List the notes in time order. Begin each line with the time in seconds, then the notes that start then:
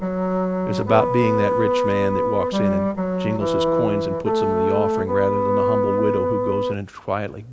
0.00 F#3
0.85 B3
2.51 G3
2.96 F#3
3.38 E3
4.24 A3
5.06 B3